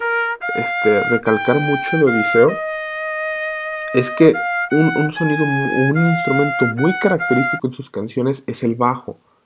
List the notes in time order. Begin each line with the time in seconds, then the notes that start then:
0.00 A#4
0.41 F5
1.25 G5
2.05 F5
2.47 D#5
4.32 F5
4.69 F#5
5.14 G#5
5.94 F5
6.76 F#5
7.18 F5